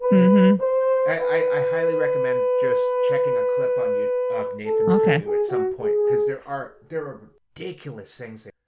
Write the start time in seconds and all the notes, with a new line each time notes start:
0.00 B4
0.59 C5
1.18 B4
4.64 A4
5.25 G#4
5.49 F#4
5.80 G#4